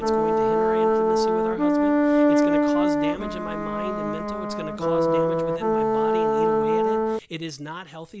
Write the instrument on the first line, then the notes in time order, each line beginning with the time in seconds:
bassoon
0.00 A3
1.56 D4
3.19 G#3
4.78 E3
5.59 A3